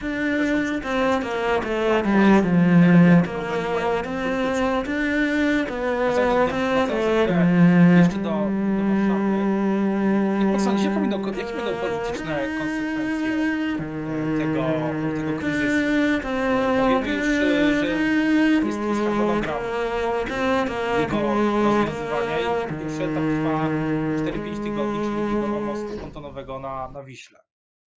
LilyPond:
\new Staff \with { instrumentName = "cello" } { \time 4/4 \tempo 4 = 74 d'4 c'8 ais8 a8 g8 f4 | ais4 c'4 d'4 b4 | c'8 a8 f4 g2~ | g2 ais4 dis'4~ |
dis'4 dis2 d'4 | c'4 d'4 dis'4 gis4 | ais4 c'8 ais8 gis4 ais4 | dis2 gis2 | }